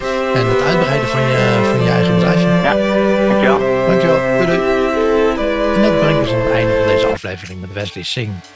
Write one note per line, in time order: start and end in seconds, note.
0.00 0.46 C4
0.00 0.88 G4
0.00 2.67 C5
0.00 1.79 E5
0.46 0.89 B3
0.89 1.34 A3
0.89 2.66 A4
1.37 1.76 G3
1.76 2.66 F3
1.76 3.58 D5
2.66 3.56 G3
2.66 4.45 G4
2.66 3.57 B4
3.57 4.46 C3
3.57 4.47 C5
3.57 5.37 E5
4.48 5.38 C4
4.48 7.17 E4
4.48 4.93 G4
4.95 5.35 A4
5.35 6.26 G#3
5.35 6.25 B4
5.35 6.26 D5
6.26 7.15 A3
6.26 7.17 A4
6.26 7.15 C5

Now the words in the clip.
en het uitbreiden van je, van je eigen bedrijfje. Ja, dankjewel. Dankjewel. Doei doei. En dat brengt ons aan het einde van deze aflevering met Wesley Singh.